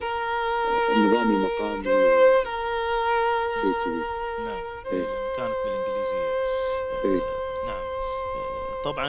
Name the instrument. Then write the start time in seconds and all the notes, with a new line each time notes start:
violin
0.00 A#4
1.85 C5
2.44 A#4
4.83 C5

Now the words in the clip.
النظام المقامي والشيء كذي. نعم. إيه. لأن كانت بالإنجليزية. إيه. نعم. طبعا